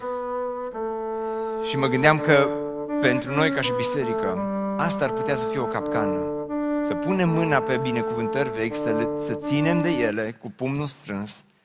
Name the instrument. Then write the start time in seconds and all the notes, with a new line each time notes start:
bassoon
0.00 B3
0.73 A3
2.15 D3
2.87 D4
3.24 C#4
3.61 B3
3.99 A3
4.34 G3
5.03 A3
5.76 D3
6.47 D4
7.24 A3
8.68 D3
9.40 D4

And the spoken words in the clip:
Și mă gândeam că pentru noi ca și biserică, asta ar putea să fie o capcană. Să punem mâna pe binecuvântări vechi, să, le, să ținem de ele cu pumnul strâns,